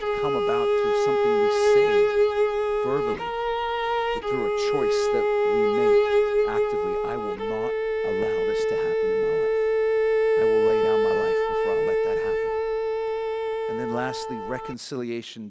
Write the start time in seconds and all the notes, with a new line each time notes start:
0.00 G#4
3.18 A#4
4.21 G#4
7.38 A4